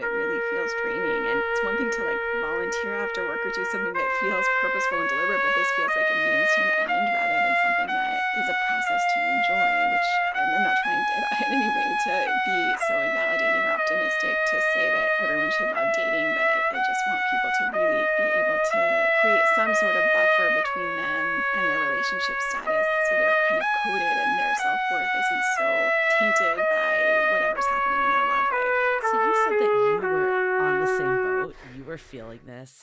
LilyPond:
\new Staff \with { instrumentName = "trumpet" } { \time 4/4 \tempo 4 = 61 ais'1 | c''4 cis''4 dis''4 f''4 | fis''4 f''4. fis''8 gis''4~ | gis''8 fis''8 e''4 dis''2 |
e''4 fis''4 dis''4 e''4 | dis''4 cis''2 dis''4 | gis''4 fis''4 e''4 dis''4 | cis''4 b'8 a'8 gis'8 fis'4. | }